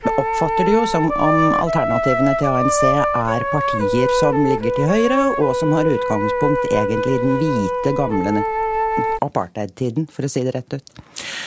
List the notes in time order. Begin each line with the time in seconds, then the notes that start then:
0.02 A4
1.08 D5
1.65 E5
2.42 D5
3.27 C#5
3.79 B4
4.32 A4
4.61 B4
4.87 C#5
5.41 B4
8.10 A4